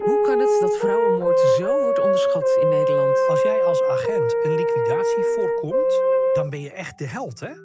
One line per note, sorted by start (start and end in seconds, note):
0.00 0.80 G#4
0.80 1.20 A#4
1.21 1.61 C5
1.61 2.41 C#5
2.41 4.03 C5
4.03 5.65 A#4
5.70 6.49 C5